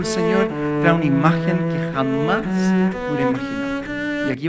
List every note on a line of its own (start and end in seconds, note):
0.02 0.50 A3
0.50 0.96 D3
0.96 1.93 E3
1.95 2.43 A3
2.44 2.92 F#3
2.92 3.35 B3
3.35 3.84 C#4
3.86 4.34 D4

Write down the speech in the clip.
el Señor trae una imagen que jamás me hubiera imaginado. Y aquí